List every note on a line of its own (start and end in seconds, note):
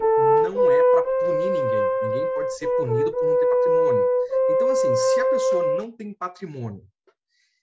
0.00 0.51 A4
0.54 1.04 B4
1.04 2.60 C5
2.61 2.87 B4
2.87 3.13 A4
3.13 4.29 B4
4.29 5.83 C5